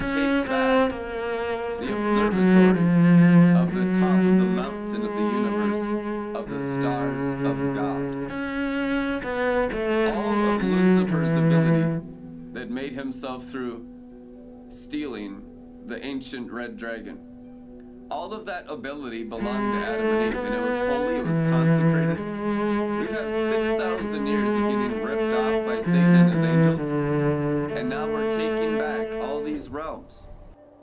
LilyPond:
\new Staff \with { instrumentName = "cello" } { \time 4/4 \tempo 4 = 65 cis'8 c'8 ais4 gis8 fis8 f4 | fis4 gis2 cis4~ | cis4 cis'4 b8 a8 gis8 fis8 | e4 b2.~ |
b1~ | b4 gis8 a8 b4 e4 | gis4 a4 gis4 a4 | f8 e8 d4 a2 | }